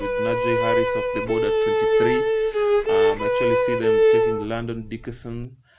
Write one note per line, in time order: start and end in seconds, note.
0.00 1.26 B4
1.27 2.52 A4
2.52 2.84 G#4
2.84 3.16 A4
3.18 3.81 B4
3.81 4.44 A4